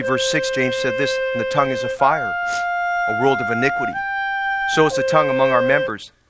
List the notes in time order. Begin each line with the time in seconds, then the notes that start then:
0.00 C5
1.98 F5
3.92 G5
4.90 C5